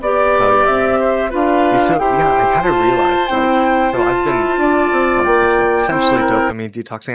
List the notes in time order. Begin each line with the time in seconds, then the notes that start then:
0.00 B3 G4 D5
0.65 C4 E5
0.99 C5
1.30 D4 F4 B4 F5
1.97 E4 G4 C5 G5
2.60 F4 A5
3.26 C4 E4 G5
3.91 F4 A5
4.25 E4
4.57 D4 D5
4.91 C4
5.24 A#3 G5
5.87 C4 E4 C5
6.19 A#4